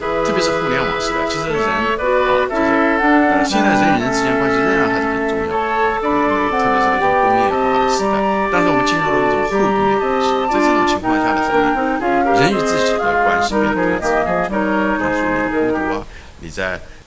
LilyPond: <<
  \new Staff \with { instrumentName = "flute" } { \time 4/4 \tempo 4 = 120 e''1 | d''4 e''4 fis''4 g''4 | e''2. a''4 | b''8 c'''16 b''16 fis''4 g''4 a''4 |
ais''4 a''2 ais''4 | a''2 g''2 | f''4 dis''4 f''4 ais'4 | dis''4 cis''4 c''4 ais'4 | }
  \new Staff \with { instrumentName = "oboe" } { \time 4/4 b'2. cis''4 | b'4 a'2 b'4 | a'2. cis''4 | d''2. dis''4 |
d''1 | dis''4 d''4 ais'2 | gis'8 ais'8 c''4 f'4 ais'8 gis'8 | g'8 gis'8 ais'4 gis'4. g'8 | }
  \new Staff \with { instrumentName = "clarinet" } { \time 4/4 gis'2. a'4 | fis'4 e'4 d'8 cis'8 d'4 | cis'2. a'4~ | a'2 g'2~ |
g'2 fis'4 g'4~ | g'4 f'4 dis'4 d'8 dis'8 | f'8 g'8 gis'2 dis'4 | ais4 dis'2. | }
  \new Staff \with { instrumentName = "bassoon" } { \time 4/4 e2 e'4 a4 | b4 cis'4 d'4 g4 | a1 | d'4 c'4 b4 c'4 |
g4 d'4 d4 g4 | c'4 d'4 dis'4 ais8 c'8 | cis'4 c'4 gis4 g8 f8 | dis8 f8 g4 gis4 dis4 | }
>>